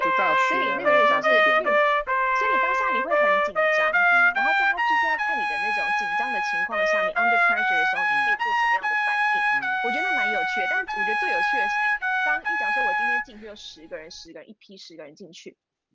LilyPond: \new Staff \with { instrumentName = "trumpet" } { \time 4/4 \tempo 4 = 145 c''2 d''4 dis''4 | d''4 c''2~ c''8 d''8~ | d''8 dis''4 f''4 g''4 ais''8~ | ais''8 gis''2.~ gis''8~ |
gis''16 dis''4 f''4 fis''4 gis''8.~ | gis''16 ais''4 gis''2 fis''8.~ | fis''2~ fis''16 gis''4.~ gis''16~ | gis''4 fis''4 gis''2 | }